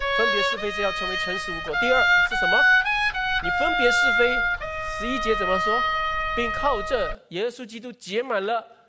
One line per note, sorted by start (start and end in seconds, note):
0.00 0.57 C#5
0.57 1.71 D#5
1.72 2.29 F5
2.30 2.84 F#5
2.84 3.12 G#5
3.13 3.42 F#5
3.42 4.57 F5
4.60 7.15 D#5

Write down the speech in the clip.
分别是非是要成为诚实无过。第二是什么？你分别是非，十一节怎么说？并靠这耶稣基督结满了